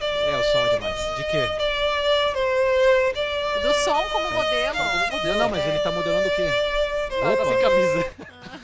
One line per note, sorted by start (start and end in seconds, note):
0.00 0.79 D5
0.81 1.59 D#5
1.59 2.34 D5
2.34 3.13 C5
3.15 3.93 D5
3.93 4.72 D#5
4.73 5.10 F5
5.10 5.49 D#5
5.53 7.09 D5
7.09 8.08 C5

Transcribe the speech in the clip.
é, o som é demais. De quê? Do som como modelo. Som como modelo. Não, não, mas É. ele tá modelando o quê? Ah, tá sem camisa.